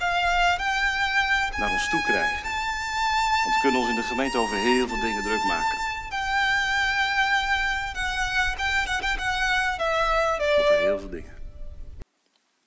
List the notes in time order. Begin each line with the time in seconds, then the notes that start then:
0.00 F5
0.58 G5
1.52 G#5
2.43 A5
4.24 A#5
4.88 A5
6.10 G5
7.94 F#5
8.58 G5
8.86 F#5
9.02 G5
9.18 F#5
9.78 E5
10.39 D5